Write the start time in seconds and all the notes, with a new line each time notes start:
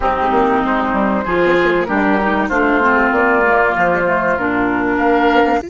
0.00 C4 D#4 G4
0.30 A#3
0.64 G#3 C5
0.92 G3
1.24 F3 F4 G#4
1.84 G3 D4 G4 A#4
2.21 D#4
2.49 A3 D4 F4 C5
2.81 C4
3.11 A#3 D5
3.46 A#3
3.76 F3 C5
4.07 A3
4.37 A#2 D4 A#4
4.96 A#3 A#4 F5